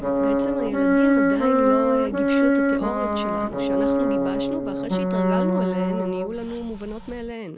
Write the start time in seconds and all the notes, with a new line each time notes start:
0.00 C#3
0.71 C#4
1.39 C4
2.12 C#4
2.80 G#3
3.50 C#3
4.89 F#3